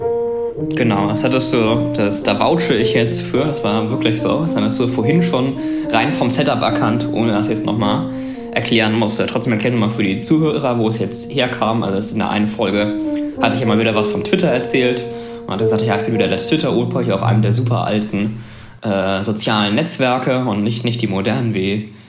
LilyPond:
\new Staff \with { instrumentName = "tuba" } { \time 4/4 \tempo 4 = 108 ais4 dis4 dis'4 d'4 | c'8 ais8 a8 f8 ais4 dis'8 d'8 | c'4 ais4 dis'8 d'8 c'4 | d'4 dis'4 c'4 ais4~ |
ais1~ | ais2. dis'8 d'8 | c'8 ais8 gis4 ais2 | a4 ais4 f4 ais,4 | }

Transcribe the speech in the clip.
Genau, das hattest du, das, da vouche ich jetzt für, das war wirklich so. Das hattest du vorhin schon rein vom Setup erkannt, ohne dass ich es nochmal erklären musste. Trotzdem erkennen wir mal für die Zuhörer, wo es jetzt herkam. Also, in der einen Folge hatte ich immer wieder was von Twitter erzählt und hat gesagt, ja, ich bin wieder der Twitter-Opa hier auf einem der super alten äh, sozialen Netzwerke und nicht, nicht die modernen wie